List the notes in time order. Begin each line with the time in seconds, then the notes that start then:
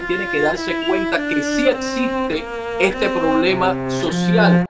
0.00 F4
0.56 E4
1.15 D4
1.72 C4
2.33 A#3
2.93 C4
3.47 C3
4.11 F3